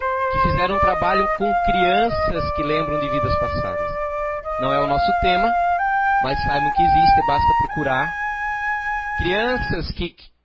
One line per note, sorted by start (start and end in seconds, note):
0.00 0.68 C5
0.68 0.90 D5
0.90 1.37 D#5
1.40 2.08 F5
2.08 2.31 D#5
2.33 4.43 D5
4.43 4.87 D#5
4.87 5.78 F5
5.78 6.25 G5
6.27 6.73 G#5
6.75 7.20 G5
7.20 7.67 A#5
7.68 9.76 G#5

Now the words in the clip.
que fizeram um trabalho com crianças que lembram de vidas passadas. Não é o nosso tema, mas saibam que existe, basta procurar Crianças que